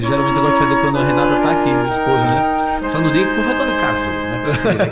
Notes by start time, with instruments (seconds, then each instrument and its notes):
0.00 bassoon C#4, clarinet E4, oboe C#5, flute A#5
0.91 bassoon D4, clarinet F4, oboe B4, flute G#5
1.41 oboe A#4
1.86 bassoon D#4, clarinet D#4, flute G5
2.81 bassoon G#3, oboe C5, flute G#5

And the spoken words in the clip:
E geralmente eu gosto de fazer quando a Renata tá aqui, minha esposa, né? Só no dia que foi quando casou, né?